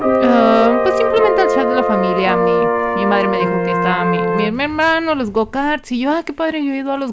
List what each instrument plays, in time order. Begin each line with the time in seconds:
0.00 tuba C4, trombone G4, horn C5, trumpet D#5
0.57 tuba A#3
1.14 tuba A3, trombone F4
2.24 tuba A#3, horn A#4, trumpet D5
3.37 tuba F3, trumpet C5
3.97 horn A4